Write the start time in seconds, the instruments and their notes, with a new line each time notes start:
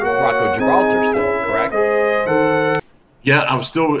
0.00 tuba A#3, trombone F#4, horn C#5, trumpet F#5
0.57 tuba C4, trombone D#4, horn G#4, trumpet G#5
1.13 tuba C#4, trombone E4, trumpet E5
1.42 horn A#4
1.70 tuba G#3, trombone G#4, horn C5, trumpet D#5
2.25 tuba D#3, trombone A4, trumpet F#5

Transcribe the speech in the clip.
Rocco Gibraltar, still correct? Yeah, I was still.